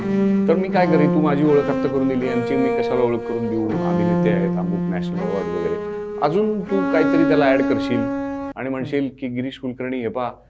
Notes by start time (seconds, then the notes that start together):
0.00 G3
0.75 F3
1.47 C4
2.22 A#3
3.72 F3
5.19 G#3
6.67 C#4